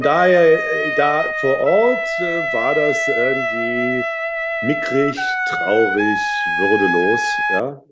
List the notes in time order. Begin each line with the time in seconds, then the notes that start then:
0.01 D#5
1.65 E5
5.16 F#5
5.97 G#5